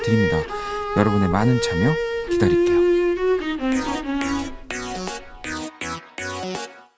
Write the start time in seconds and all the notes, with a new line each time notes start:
0.00 A#4
0.49 G#4
1.39 A#4
2.27 F4
3.16 F#4
3.40 D#4
3.58 C4
3.85 C#4
3.94 D#4
4.02 C#4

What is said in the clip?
드립니다. 여러분의 많은 참여 기다릴게요.